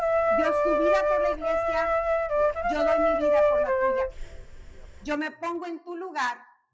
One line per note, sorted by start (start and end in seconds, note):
0.00 0.44 E5
0.44 1.35 D5
1.40 2.29 E5
2.29 2.52 D5
2.54 2.62 E5
2.62 2.74 F5
2.76 3.20 E5
3.20 3.66 D5
3.66 4.12 C5